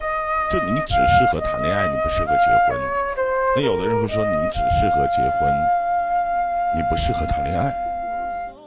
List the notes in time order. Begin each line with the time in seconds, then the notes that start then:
0.00 D#5
0.89 F5
1.37 D#5
2.26 F5
2.70 C#5
3.16 C5
3.61 A#4
4.08 D#5
4.51 F5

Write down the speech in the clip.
就你只适合谈恋爱，你不适合结婚。那有的人会说你只适合结婚，你不适合谈恋爱。